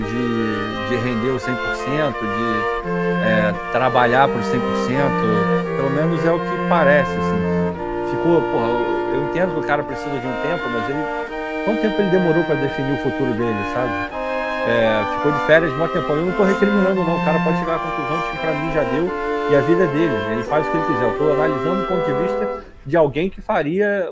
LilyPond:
<<
  \new Staff \with { instrumentName = "oboe" } { \time 4/4 \tempo 4 = 85 dis''2 f''8 dis''8 d''4 | c''4 d''4 dis''4 d''4 | cis''8 c''2~ c''8 ais'4~ | ais'2 f''2 |
g''2. gis''8 g''8 | gis''4 g''8 f''8 dis''4 f''4 | a''4 g''2 f''4 | c''4 d''4 e''2 | }
  \new Staff \with { instrumentName = "viola" } { \time 4/4 ais'4 c''2 ais'4 | a'8 c''8 ais'2.~ | ais'2 a'4 f'4~ | f'2 ais'2~ |
ais'1 | c''4 d''4 c''2~ | c''4 d''4 c''8 ais'8 a'4~ | a'4 g'2. | }
  \new Staff \with { instrumentName = "trombone" } { \time 4/4 g'2 f'2~ | f'2 ais8 c'8 d'8 ais8 | g'4 f'4. dis'8 d'4~ | d'2~ d'8 dis'8 f'8 d'8 |
dis'2. f'4 | dis'4 d'4 g'4 c'4 | f'2 e'4 f'4~ | f'16 e'8. d'4 c'4 b4 | }
  \new Staff \with { instrumentName = "cello" } { \time 4/4 dis'8 d'8 c'8 ais8 a4 ais4 | f4 ais8 a8 g4 f4 | e4 f4 f,4 ais,4~ | ais,2 ais8 c'8 d'8 ais8 |
dis'4 dis4 dis'4 d'4 | c'4 b4 c'4 a8 g8 | f4 ais4 c'4 d'4 | a4 b4 c'4 gis4 | }
>>